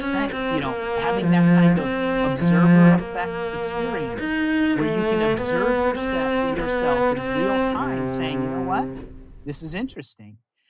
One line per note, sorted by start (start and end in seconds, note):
0.00 0.30 C#4
0.32 0.62 C4
0.62 1.22 A#3
1.22 1.77 F3
1.77 2.36 C4
2.40 2.98 F3
2.98 4.17 A#3
4.19 4.78 D#4
4.79 5.37 A3
5.37 5.95 B3
5.95 6.54 C4
6.59 7.17 B3
7.17 7.76 C4
7.76 8.95 C3